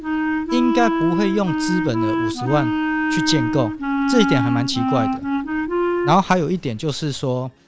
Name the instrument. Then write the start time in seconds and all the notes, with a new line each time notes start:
clarinet
0.00 D#4
0.45 E4
1.43 D#4
1.90 E4
2.34 B3
2.45 D#4
3.79 C#4
4.71 C4
5.19 C#4
5.43 D#4
5.67 F4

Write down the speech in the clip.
应该不会用资本额五十万去建构。这一点还蛮奇怪的，然后还有一点就是说，